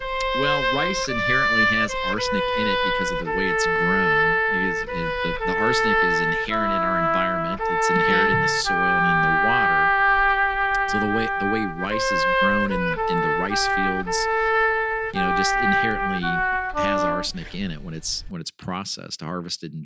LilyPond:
\new Staff \with { instrumentName = "oboe" } { \time 4/4 \tempo 4 = 111 c''2 d''4. c''8 | b'2 a'2~ | a'4 b'4 a'2 | e'2 a'2 |
g'1~ | g'2 c''4. b'8 | a'4 g'4 a'2 | g'2 fis'4 d'4 | }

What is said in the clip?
Well, rice inherently has arsenic in it because of the way it's grown. Because it, the the arsenic is inherent in our environment. It's inherent okay. in the soil and in the water. So the way the way rice is grown in in the rice fields, you know, just inherently has arsenic in it when it's when it's processed, harvested and